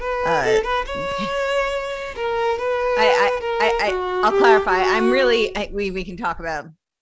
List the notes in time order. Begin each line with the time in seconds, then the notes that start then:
0.00 B4
0.43 A4
0.64 B4
0.86 C#5
2.15 A#4
2.58 B4
3.40 A#4
3.86 F#4
4.29 G4
4.69 F#4